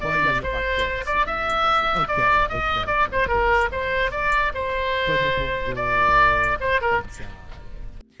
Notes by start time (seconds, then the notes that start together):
0.00 D5
0.43 C5
1.06 D5
1.26 E5
2.08 D5
2.49 D#5
2.86 D5
3.12 C5
3.28 A#4
3.71 C5
4.11 D5
4.54 C5
5.75 D5
6.60 C5
6.81 A#4